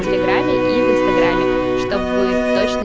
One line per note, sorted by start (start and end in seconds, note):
0.00 1.88 B2
0.00 1.88 D#4
0.00 2.82 F#4
0.00 1.90 B4
1.90 2.82 B3
1.90 2.82 D#5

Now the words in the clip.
Телеграме и в Инстаграме, чтобы точно